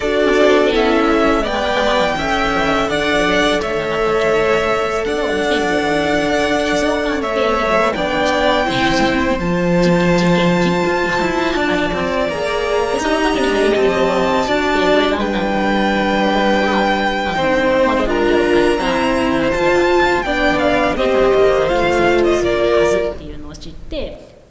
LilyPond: <<
  \new Staff \with { instrumentName = "violin" } { \time 4/4 \tempo 4 = 83 d''4 e''4 g''2 | fis''4 e''2 fis''4~ | fis''2 e''4 g''4~ | g''4 a''2.~ |
a''4 ais''2 a''4~ | a''4 g''2.~ | g''4 ais''2 a''4 | g''8 f''8 dis''4 f''8. dis''16 d''4 | }
  \new Staff \with { instrumentName = "violin" } { \time 4/4 a'2 d''4 e''4 | d''4 cis''2 d''4~ | d''2 cis''4 d''4 | c''1 |
d''2 dis''2 | d''4 b'2. | c''4 ais'4 c''2 | d''4 c''2 ais'4 | }
  \new Staff \with { instrumentName = "viola" } { \time 4/4 fis'4 e'4 b'4 a'4~ | a'1~ | a'2. d'4 | e'4 f'2.~ |
f'4 gis'4 g'2 | fis'4 d'2. | dis'4 f'4 c'4 f'4 | d'4 g'4 f'2 | }
  \new Staff \with { instrumentName = "cello" } { \time 4/4 d'4 cis'4 b4 cis'4 | d'4 a2 d'4~ | d'2 a4 b4 | c'4 f2 f'8 e'8 |
d'8 c'8 ais4 dis'8 d'8 c'4 | d'4 g2. | c'4 d'4 e'4 f'4 | b4 c'8 ais8 a4 ais4 | }
>>